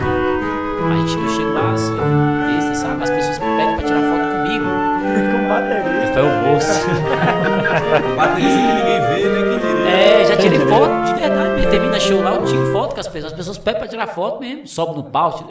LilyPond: <<
  \new Staff \with { instrumentName = "flute" } { \time 4/4 \tempo 4 = 150 b'2. cis''4~ | cis''4 fis''2~ fis''8 gis''8~ | gis''8 a''4 fis''2 a''8~ | a''8 g''2. f''8~ |
f''8 g''8 gis''8 ais''2~ ais''8~ | ais''8 gis''8 g''4 f''4 dis''4~ | dis''4 d''4 c''4 f''4 | e''4 d''2 c''4 | }
  \new Staff \with { instrumentName = "clarinet" } { \time 4/4 fis'4 gis'2 a'4~ | a'2.~ a'8 b'8~ | b'8 cis''4 a'2~ a'8~ | a'8 b'2 c''4. |
ais'4. dis''2 d''8 | dis''8 f''8 ais'8 dis''4 d''8 ais'4 | c''4 ais'4 g'4 a'4 | c''2~ c''8 b'8 g'4 | }
  \new Staff \with { instrumentName = "clarinet" } { \time 4/4 dis'2 e'2~ | e'4 d'2.~ | d'8 e'4 d'2~ d'8~ | d'2~ d'8 dis'4 f'8~ |
f'8 dis'8 f'8 g'8 gis'8 ais'4 gis'8 | g'8 f'8 g'16 gis'16 ais'4 gis'8 g'4 | f'2 e'4 f'4 | g'4 a'4 g'8. f'16 e'4 | }
  \new Staff \with { instrumentName = "double bass" } { \time 4/4 b4 gis4 e4 a4 | a,4 d4 d'4 c'8 b8~ | b8 a4 d'2 fis8~ | fis8 g2 c'4 d'8~ |
d'8 dis'4 dis8 f8 g8 gis8 ais8 | c'8 d'8 dis'4 ais4 g4 | a4 ais2 a4 | g4 f4 g4 c4 | }
>>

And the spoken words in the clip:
Lontra. A gente, eu chego lá assim, eu fico besta, sabe? As pessoas pedem pra tirar foto comigo. Com baterista. Foi o moço. O baterista que ninguém vê, nem quem diria. É, já tirei foto, de verdade mesmo. Termina show lá, eu tiro foto com as pessoas. As pessoas pedem pra tirar foto mesmo, sobe no palco.